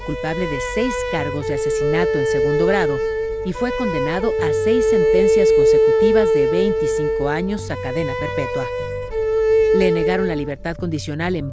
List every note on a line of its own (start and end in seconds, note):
0.00 1.40 B4
1.40 3.49 A4
3.53 4.20 B4
4.20 7.69 A4
7.70 9.09 B4
9.10 10.50 A4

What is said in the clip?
culpable de seis cargos de asesinato en segundo grado y fue condenado a seis sentencias consecutivas de 25 años a cadena perpetua. Le negaron la libertad condicional en